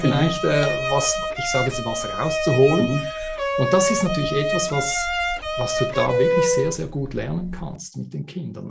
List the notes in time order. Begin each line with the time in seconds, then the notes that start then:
0.00 D#5
1.35 F5
1.70 D#5
3.38 C#5
4.05 D#5
4.72 F5
5.41 D#5
5.93 C#5
6.08 B4